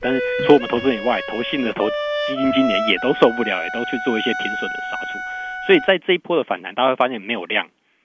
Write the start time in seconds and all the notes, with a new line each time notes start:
0.02 B4
0.58 C#5
1.77 D5
2.35 E5
2.94 F#5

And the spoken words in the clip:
但是除我们投资人以外，投信的投基金经理也都受不了，也都去做一些停损的杀出。所以在这一波的反弹，大家会发现没有量。